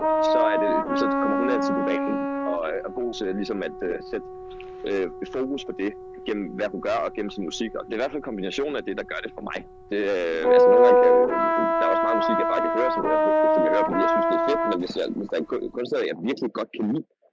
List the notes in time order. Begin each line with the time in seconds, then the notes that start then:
0.00 D#4
0.85 C#4
2.59 F#4
10.41 B3
11.29 E4
13.04 D#4
13.91 E4